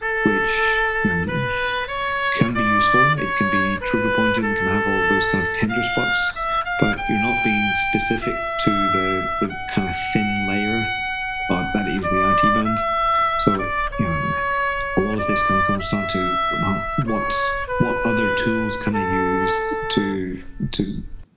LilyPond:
\new Staff \with { instrumentName = "oboe" } { \time 4/4 \tempo 4 = 95 a'2 b'4 cis''4 | d''4 cis''4 b'4 a'4~ | a'4 f''4 e''8 f''8 g''4~ | g''4 e''2 fis''4~ |
fis''2. d''4 | e''4. d''8 cis''2 | d''4 e''2 cis''4 | b'2 a'2 | }